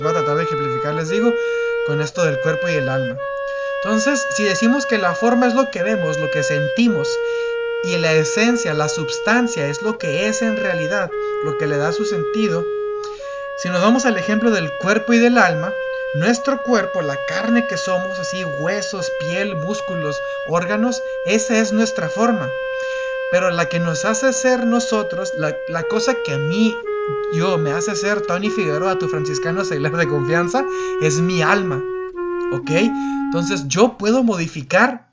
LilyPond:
\new Staff \with { instrumentName = "clarinet" } { \time 4/4 \tempo 4 = 57 a'4 ais'4 c''4 cis''4~ | cis''4. c''4 ais'4.~ | ais'4. c''4 gis'4.~ | gis'8 cis''2 c''4 cis''8~ |
cis''2 c''8 cis''4 c''8~ | c''1~ | c''8 ais'4 gis'4. fis'4~ | fis'8 f'8 fis'4. f'8 cis'4 | }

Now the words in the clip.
voy a tratar de ejemplificar, les digo, con esto del cuerpo y el alma. Entonces, si decimos que la forma es lo que vemos, lo que sentimos, y la esencia, la substancia es lo que es en realidad, lo que le da su sentido, si nos vamos al ejemplo del cuerpo y del alma, nuestro cuerpo, la carne que somos, así huesos, piel, músculos, órganos, esa es nuestra forma. Pero la que nos hace ser nosotros, la, la cosa que a mí yo me hace ser Tony Figueroa, tu franciscano seglar de confianza, es mi alma. ¿Ok? Entonces yo puedo modificar